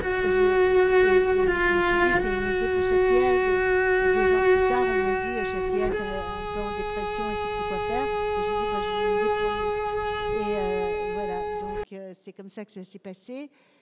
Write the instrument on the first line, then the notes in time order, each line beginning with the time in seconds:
cello
0.00 F#4
1.47 F4
2.20 F#4
5.91 G#4